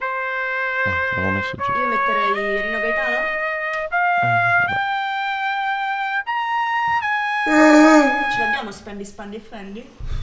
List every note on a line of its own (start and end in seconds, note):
0.00 1.56 C5
1.58 2.33 C#5
2.33 3.89 D#5
3.91 4.68 F5
4.68 6.23 G5
6.26 7.01 A#5
7.01 8.57 G#5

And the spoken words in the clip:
Ah, l'avevo messo giù. Io metterei Rino Gaetano. Eh, vabbè. Ce l'abbiamo Spendi, Spandi e Fendi?